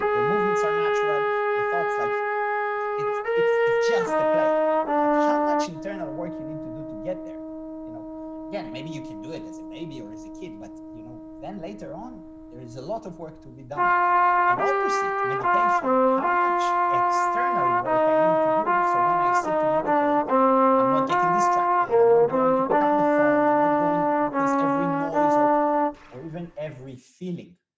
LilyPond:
\new Staff \with { instrumentName = "trombone" } { \time 4/4 \tempo 4 = 74 gis'1 | ais'4 dis'4 d'4 dis'4~ | dis'1~ | dis'1~ |
dis'4 f'4 g'4 f'8 c'8 | f'2 dis'4 f'4 | dis'8 d'8 c'4 f'4 ais8 c'8 | d'2 cis'4 d'4 | }